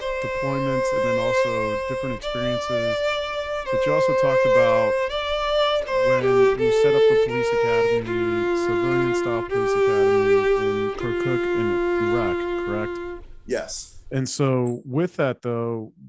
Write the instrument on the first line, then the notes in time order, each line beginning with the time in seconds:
violin
0.00 C5
2.22 D5
3.65 C5
5.09 D5
5.87 C5
6.21 G4
6.58 A4
7.28 A#4
8.06 F4
9.49 G4
10.99 F4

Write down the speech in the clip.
deployments and then also different experiences. But you also talked about when you set up the police academy, civilian style police academy in Kirkuk in Iraq, correct? Yes. And so, with that though,